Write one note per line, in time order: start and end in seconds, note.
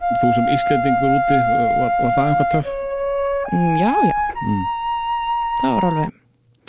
0.00 2.61 F5
2.62 3.45 C#5
3.45 4.32 G#5
4.34 6.08 A#5